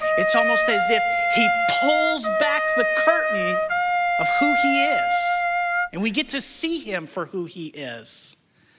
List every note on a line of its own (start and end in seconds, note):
0.00 0.69 D#5
0.69 2.18 F5
2.23 3.69 D#5
3.69 5.91 F5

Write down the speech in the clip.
It's almost as if He pulls back the curtain of who He is, and we get to see Him for who He is.